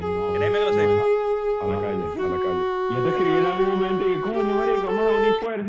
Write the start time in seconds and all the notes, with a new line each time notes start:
0.00 G#4
2.17 F#4
4.33 G4
4.86 A4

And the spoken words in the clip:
eh, no- Créeme que lo sé. es- a la calle, a la calle. Y yo te escribí en algún momento y que, coño, marico, vamos a unir fuerza